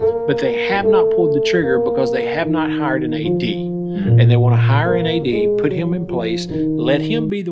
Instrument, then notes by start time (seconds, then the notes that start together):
tuba
0.00 A#3
0.82 A3
1.62 A#3
2.41 D#3
3.23 F3
4.06 A#2
4.84 A#3
5.31 G#3
5.68 F#3
6.08 F3
6.50 D#3